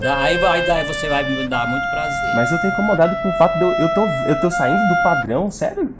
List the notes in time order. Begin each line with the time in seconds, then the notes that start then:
0.01 C5
0.74 D5
1.50 F5
3.01 E5
4.50 F5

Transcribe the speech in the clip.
dá- aí, vai- daí você vai me dar muito prazer. Mas eu tô incomodado com o fato de eu, eu, tô, eu tô saindo do padrão, sério?